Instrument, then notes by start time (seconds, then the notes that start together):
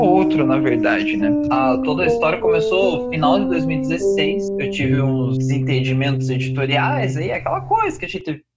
tuba
0.00 D#4
1.20 D4
1.60 C4
2.02 A#3
2.40 A3
2.80 B3
3.21 C4
3.99 G3
4.81 C3